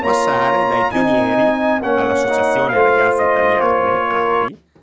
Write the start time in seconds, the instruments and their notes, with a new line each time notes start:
0.00 tuba A#3, trombone F4, horn C#5, trumpet A#5
0.91 tuba C4, trombone D#4, horn D#5, trumpet G#5
1.82 tuba A#3, trombone C#4, horn C#5, trumpet F#5
2.29 trombone D#4
2.68 tuba A3, trombone F4, horn C5, trumpet F5
3.18 trumpet D#5
3.60 tuba A#3, trumpet C#5
4.11 horn A#4